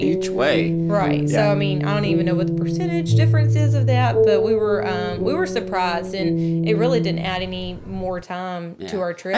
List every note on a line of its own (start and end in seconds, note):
0.00 0.49 F#3
0.49 0.99 E3
0.99 2.03 D3
2.05 3.08 E3
3.08 4.11 A2
4.12 4.61 A3
4.61 5.13 G#3
5.18 6.18 F#3
6.18 7.21 E3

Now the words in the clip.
Each way. Right. So I mean, I don't even know what the percentage difference is of that, but we were um, we were surprised, and it really didn't add any more time to our trip.